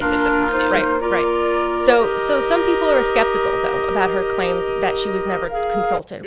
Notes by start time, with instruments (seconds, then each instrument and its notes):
0.00 bassoon A#3, clarinet D4, oboe F4, flute A#4
0.49 clarinet D#4, flute C5
1.00 clarinet F4, oboe A#4, flute D5
1.98 bassoon D#3, clarinet G4, flute D#5
5.49 clarinet G#4, flute F5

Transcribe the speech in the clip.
racist. That's not new. Right, right. So, so some people are skeptical though about her claims that she was never consulted.